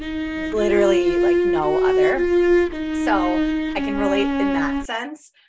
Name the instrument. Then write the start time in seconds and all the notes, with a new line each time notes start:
viola
0.00 D#4
0.57 F4
1.62 F#4
2.16 F4
2.72 D#4
3.76 C#4